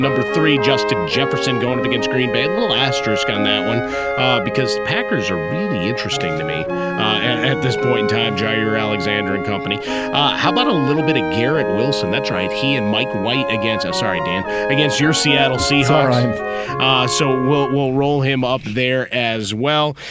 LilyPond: <<
  \new Staff \with { instrumentName = "trumpet" } { \time 4/4 \tempo 4 = 108 dis''4 c''4 cis''4 dis''4~ | dis''4 f''4 fis''4 f''4 | dis''2. f''8 fis''8 | gis''4 fis''4.~ fis''16 f''4~ f''16~ |
f''4.~ f''16 gis''2 g''16~ | g''8. gis''2.~ gis''16~ | gis''4 ais''4 gis''4 fis''4 | f''4 dis''4 cis''2 | }
  \new Staff \with { instrumentName = "horn" } { \time 4/4 gis'2 g'4 gis'4 | c''4 cis''4 dis''4 cis''4 | c''2. cis''4~ | cis''8 gis'8 ais'4 gis'2~ |
gis'2~ gis'8. ais'4~ ais'16~ | ais'8. c''2.~ c''16 | cis''2 c''4 ais'4 | gis'8 cis''4 c''8 gis'2 | }
  \new Staff \with { instrumentName = "trombone" } { \time 4/4 c'8 cis'8 dis'4 cis'4 c'8 dis'8 | gis'1~ | gis'1 | cis'2 c'8. cis'4~ cis'16~ |
cis'4.~ cis'16 dis'4 f'4 dis'16~ | dis'1 | f'4 fis'8 f'8 dis'4 cis'8 dis'8 | f'16 fis'16 gis'4 fis'8 f'2 | }
  \new Staff \with { instrumentName = "tuba" } { \time 4/4 gis2 ais4 c'4 | gis4 cis'4 c'4 cis'4 | gis2. cis4 | f4 dis8. gis4 cis4~ cis16~ |
cis8. cis'4 c'4 d'4 dis'16~ | dis'8. gis2.~ gis16 | cis'4 fis4 gis4 ais8 c'8 | cis'4 gis4 cis2 | }
>>